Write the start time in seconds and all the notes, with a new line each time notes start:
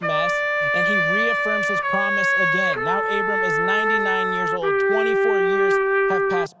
0.02 D5
1.83 C#5
2.76 A4
4.62 G4